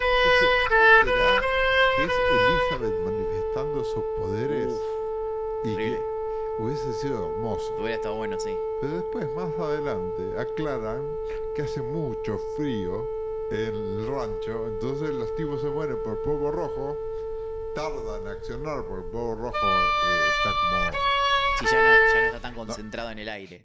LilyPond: \new Staff \with { instrumentName = "oboe" } { \time 4/4 \tempo 4 = 86 b'4 a'8 b'8 c''4 b'4 | a'1~ | a'1~ | a'1~ |
a'1~ | a'1~ | a'1 | d''2 cis''4 a'4 | }